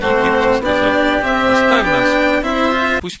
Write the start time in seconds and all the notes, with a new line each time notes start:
0.00 A3 C4 F#4 C5
0.59 B3 D4 G4 D5
1.21 C4 E5
1.83 B3 D4 G5
2.42 C4 E4 C5 E5
2.71 F4